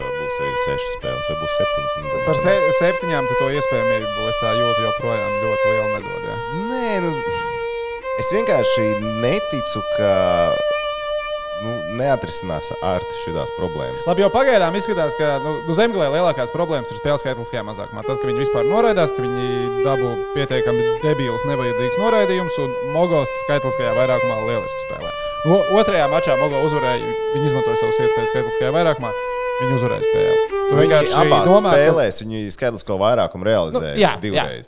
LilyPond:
\new Staff \with { instrumentName = "violin" } { \time 4/4 \tempo 4 = 60 b'4 d''4 c''4 b'8 c''8 | d''4 c''4 ais'2 | c''4 d''2. | ais'1~ |
ais'2 gis'4 g'4~ | g'8 a'8 b'2 c''4~ | c''4 d''4 c''8 ais'8 a'4~ | a'4 b'4 a'8 g'8 fis'4 | }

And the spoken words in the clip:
būs arī 6 spēles vai būs 7. Nu, domāju, Par se, septiņām tu to iespējamību es tā jūtu joprojām ļoti lielu nedod. Jā. Nē, nu, es vienkārši neticu, ka nu, neatrisinās ar šīs problēmas. Labi, jau pagaidām izskatās, ka nu, nu, Zemgālē lielākās problēmas ir spēles skaitliskajā mazākumā. Tas, ka viņi vispār noraidās, ka viņi dabū pietiekami debilus, nevajadzīgus noraidījumus, un Mogos skaitliskajā vairākumā lieliski spēlē. No, otrajā mačā Mogo uzvarēja, viņi izmantoja savas iespējas skaitliskajā vairākumā. Viņi uzvarēja spēli. Tu vienkārši domā, spēlēs ka... viņi skaitlisko vairākumu realizēja nu, jā, divreiz.